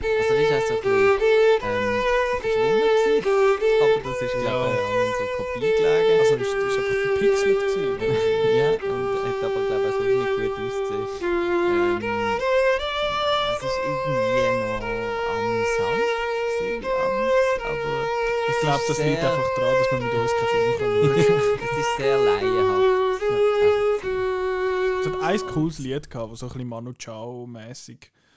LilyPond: \new Staff \with { instrumentName = "violin" } { \time 4/4 \tempo 4 = 75 a'4 g'8 a'8 b'4 a'4 | g'8 a'8 b'2 a'4 | g'2 a'4 g'4~ | g'2 f'4 ais'8 c''8 |
d''4 c''4. ais'4.~ | ais'4 c''4 ais'2 | c''4 ais'4 gis'4 ais'8 gis'8 | fis'4 gis'4 fis'2 | }